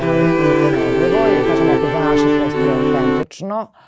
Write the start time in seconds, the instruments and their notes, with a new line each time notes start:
0.00 cello E3, viola E4, violin G4 B4
0.36 cello D3
0.74 cello C3, violin A4
1.09 cello B2, viola D4
1.44 cello C3, viola E4
1.80 cello D3, viola D4
2.52 viola C4, violin F#4